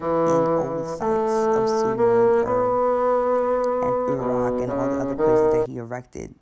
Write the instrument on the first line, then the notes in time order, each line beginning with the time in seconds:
bassoon
0.00 E3
0.99 A3
1.96 A#3
2.45 B3
4.17 B2
4.66 C#3
5.16 D#3